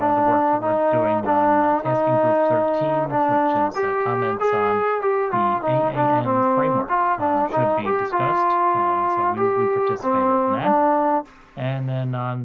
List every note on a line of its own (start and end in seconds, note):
0.00 0.61 D4
0.61 1.23 D#4
1.25 1.84 D4
1.84 3.09 D#4
3.09 3.71 D4
3.74 4.37 G4
4.39 5.01 G#4
5.01 5.31 G4
5.31 5.62 F4
5.62 5.93 D#4
5.93 6.23 D4
6.23 6.86 C4
6.88 7.19 F4
7.19 7.50 D4
7.52 7.83 D#4
7.85 8.12 G4
8.12 9.36 F4
9.36 9.99 G4
10.02 10.62 C4
10.62 11.24 D4